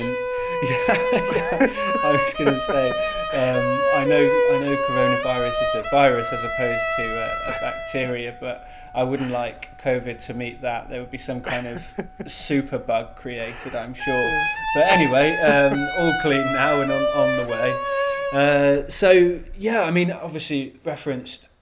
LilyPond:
\new Staff \with { instrumentName = "violin" } { \time 4/4 \tempo 4 = 103 b'2. cis''4 | dis''2 cis''4 b'4 | cis''4 dis''4 e''2~ | e''2 fis''2~ |
fis''1~ | fis''1 | gis''4 a''4 gis''4 fis''4 | e''4 d''4 cis''2 | }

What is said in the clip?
and yeah, yeah. I was going to say um, I know I know coronavirus is a virus as opposed to a, a bacteria, but I wouldn't like COVID to meet that. There would be some kind of super bug created, I'm sure. Yeah. But anyway, um, all clean now and on, on the way. Uh, so, yeah, I mean, obviously referenced